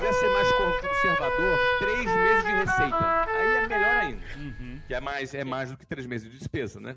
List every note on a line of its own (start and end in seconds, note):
0.00 0.82 B4
0.82 1.21 C#5
1.21 2.03 B4
2.05 2.43 A4
2.43 2.64 G#4
2.66 2.87 F#4
2.90 3.26 E4
3.26 3.67 A4
3.70 4.10 G#4